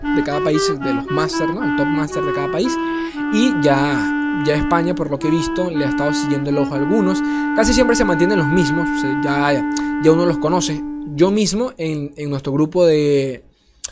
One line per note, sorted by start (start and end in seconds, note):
0.02 0.28 D4
0.28 0.51 F#4
0.51 0.76 G4
0.77 1.03 C#4
1.04 1.29 F#4
1.29 1.54 E4
1.56 2.07 D4
2.07 2.59 F#4
2.60 3.11 E4
3.12 5.17 D4
5.17 5.69 E4
5.70 6.46 D4
6.46 6.69 C#4
6.69 11.35 D4